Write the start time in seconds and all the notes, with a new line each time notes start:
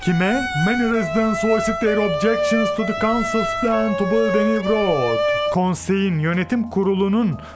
0.00 F#5
0.94 E5
1.85 D5
2.78 E5
3.71 C#5
4.62 D5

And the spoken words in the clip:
Kime? Many residents voiced their objections to the council's plan to build a new road. Konseyin, yönetim kurulunun